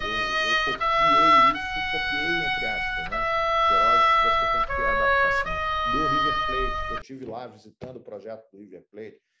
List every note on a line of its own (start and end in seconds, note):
0.00 0.78 D#5
0.80 1.53 E5
1.53 3.09 F#5
3.11 4.66 E5
4.68 5.44 C#5
5.44 7.00 D#5